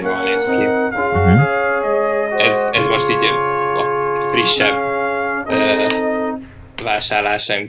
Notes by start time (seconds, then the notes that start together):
0.00 A#3 C#4 A#4 F#5
0.46 C4 D#4
0.91 C#4 F4 G#4 F5
1.14 F#4
1.37 G#4 C#5
1.82 G#3 D#5
2.30 F#4 C5
2.72 C#3 F4 G#4 C#5
4.56 C#4 F5
5.45 C4 D#4 A4 D#5